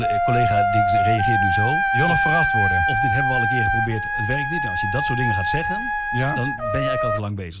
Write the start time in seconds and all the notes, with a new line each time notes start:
0.00 F5
1.17 G5
3.88 G#5
6.58 D#5